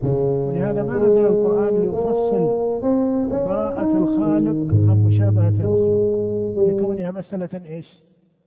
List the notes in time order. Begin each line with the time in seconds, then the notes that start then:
0.02 C#3
0.92 G#3
1.91 A#3
2.82 C4
3.30 C#4
3.76 D#4
4.22 D#3
4.70 G#2
5.62 G#3
6.55 G3